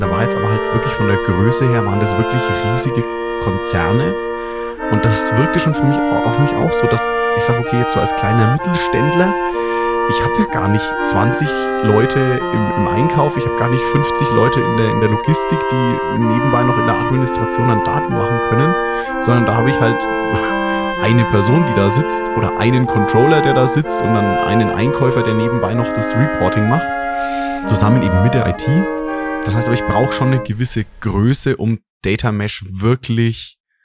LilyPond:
<<
  \new Staff \with { instrumentName = "flute" } { \time 4/4 \tempo 4 = 63 d''4. dis''8 f''4 d''4~ | d''4 dis''4 f''2 | g''4 a''4 ais''4 g''4~ | g''4 a''4 ais''2~ |
ais''2 a''4 g''4~ | g''2 a''2 | g''4 f''4 cis''4 dis''4 | f''4 dis''4 cis''4 c''4 | }
  \new Staff \with { instrumentName = "oboe" } { \time 4/4 ais'2 c''4 ais'4~ | ais'4 a'4 ais'4 d''4 | dis''8 d''8 c''4 d''4 ais'4 | dis''2 d''2 |
c''4 d''4 a'4 d''4 | c''1 | g'4 c''4 ais'4 gis'4~ | gis'4 ais'4 gis'8 g'8 gis'4 | }
  \new Staff \with { instrumentName = "clarinet" } { \time 4/4 g'4 f'2.~ | f'4 dis'4 d'8 f'8 ais'4~ | ais'4 f'2 dis'8 f'8 | g'4 f'2. |
g'4 f'2. | e'8 d'8 e'4 f'2 | e'4 f'2 dis'4 | cis'4. ais8 dis'2 | }
  \new Staff \with { instrumentName = "bassoon" } { \time 4/4 g8 a8 ais4 a4 ais4~ | ais4 c'4 d'4 ais4 | dis'4 f'4 ais4 dis'8 d'8 | c'4 f4 ais2 |
e'4 d'4 c'4 ais4 | c'8 ais8 a8 g8 f8 g8 a4 | ais4 a4 ais4 c'4 | cis'4 g4 dis4 gis4 | }
>>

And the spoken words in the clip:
Da war jetzt aber halt wirklich von der Größe her, waren das wirklich riesige Konzerne. Und das wirkte schon für mich auf mich auch so, dass ich sage, okay, jetzt so als kleiner Mittelständler, ich habe ja gar nicht 20 Leute im, im Einkauf, ich habe gar nicht 50 Leute in der, in der Logistik, die nebenbei noch in der Administration an Daten machen können, sondern da habe ich halt eine Person, die da sitzt oder einen Controller, der da sitzt und dann einen Einkäufer, der nebenbei noch das Reporting macht, zusammen eben mit der IT. Das heißt aber, ich brauche schon eine gewisse Größe, um Data Mesh wirklich